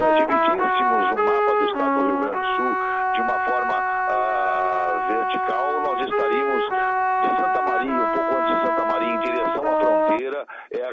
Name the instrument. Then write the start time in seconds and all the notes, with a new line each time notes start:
trombone
0.00 D#4
0.29 E4
0.58 F#4
1.16 G#4
1.74 C#4
2.33 F#4
6.10 G#4
6.70 F#4
7.86 E4
9.62 D#4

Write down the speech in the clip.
eh, dividíssemos o mapa do estado do Rio Grande do Sul de uma forma uh, vertical, nós estaríamos de Santa Maria, um pouco antes de Santa Maria, em direção à fronteira, é a